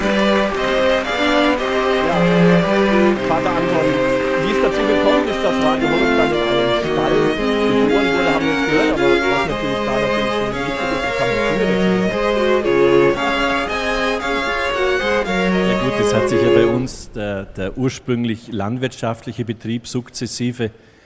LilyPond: <<
  \new Staff \with { instrumentName = "violin" } { \time 4/4 \tempo 4 = 114 d''4 dis''4 f''4 dis''4 | d''2 c''2~ | c''4 d''4 dis''4 f''4 | d''4 dis''2 f''4 |
fis''4 f''4 dis''2 | f''2 dis''2 | cis''4 f''4 gis''4 f''4 | fis''4 f''8 dis''4. cis''4 | }
  \new Staff \with { instrumentName = "violin" } { \time 4/4 b'4 c''4 d''4 c''4~ | c''4 b'4 g'2~ | g'2. f'4~ | f'4 fis'4 gis'2 |
ais'4 gis'8 ais'8 c''2 | cis''2. c''4 | gis'4 cis''4 dis''4 cis''4~ | cis''8 c''8 cis''4. c''8 gis'4 | }
  \new Staff \with { instrumentName = "viola" } { \time 4/4 g'2 gis'16 d'8. g'4 | gis'4 g'8 f'8 dis'2~ | dis'4 d'4 c'2 | ais2 c'4 cis'4~ |
cis'8 dis'8 f'8 fis'16 g'16 gis'2~ | gis'4 ais'2 gis'8 fis'8 | f'4 gis'2. | fis'8 gis'8 ais'4 gis'8. fis'16 f'4 | }
  \new Staff \with { instrumentName = "cello" } { \time 4/4 g4 c'4 b4 c'4 | f4 g4 c2 | c'4 b4 c'4 a4 | ais4 dis4 gis4 cis'8 c'8 |
ais8 c'8 cis'4 gis2 | cis'8 c'8 ais8 gis8 fis4 gis4 | cis4 cis'4 c'4 cis'8 f'8 | ais8 gis8 fis4 gis4 cis4 | }
>>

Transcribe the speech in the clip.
Ja, Vater Anton, wie ist dazu gekommen ist, dass Radio Horeb dann in einem Stall geboren wurde, haben wir jetzt gehört, aber was natürlich da natürlich schon richtig ist, was haben die Kühe dazu gesagt? Ja gut, es hat sich ja bei uns der, der ursprünglich landwirtschaftliche Betrieb sukzessive